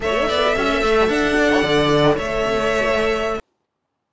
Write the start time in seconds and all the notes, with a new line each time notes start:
0.00 A3 A4 C#5 E5
0.28 B3 D5
0.54 C#4 E5
0.82 A3
1.08 D4 F#5
1.37 D5
1.52 C#5
1.61 D3 D5
2.15 A3 C#5 E5